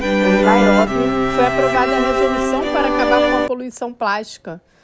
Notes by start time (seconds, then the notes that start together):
0.00 G3 D4 B4 G5
0.43 F5
0.86 C3 C4 G4 E5
1.76 C4
2.62 B3 D4 D5